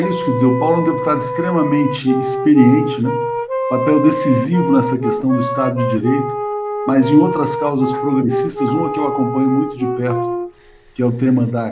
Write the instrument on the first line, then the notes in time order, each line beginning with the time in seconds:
saxophone
0.00 B4
2.01 G4
2.50 G#4
3.01 A#4
3.48 C5
4.51 A#4
4.97 G#4
5.27 C#5
5.74 C5
6.00 G#4
6.98 A#4
7.75 G#4
8.25 G4
8.53 G#4
9.75 F#4
10.02 F4